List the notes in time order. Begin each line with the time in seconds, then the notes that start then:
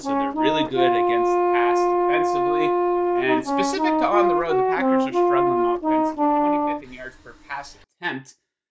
0.00 C#4
0.33 D#4
0.71 F4
3.24 D#4
3.41 C#4
3.75 D#4
4.08 F4
4.45 F#4
4.76 C4
5.10 F4
5.79 D#4
6.14 D4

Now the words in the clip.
So they're really good against the pass defensively. And specific to on the road, the Packers are struggling offensively, 25th in yards per pass attempt.